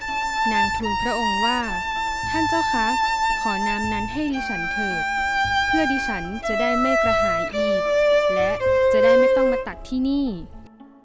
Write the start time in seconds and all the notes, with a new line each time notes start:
0.00 A5
0.83 A#5
1.63 A5
4.33 G5
6.42 E5
7.52 D5
8.59 C5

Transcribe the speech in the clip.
นางทูลพระองค์ว่าท่านเจ้าคะขอน้ำนั้นให้ดิฉันเถิดเพื่อดิฉันจะได้ไม่กระหายอีกและจะได้ไม่ต้องมาตักที่นี่